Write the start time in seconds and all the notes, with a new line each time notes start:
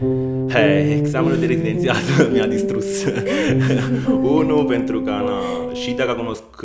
0.00 C3
0.55 D3
1.16 E3
1.74 F3
2.29 G3
3.48 C3
4.04 C4
5.18 B3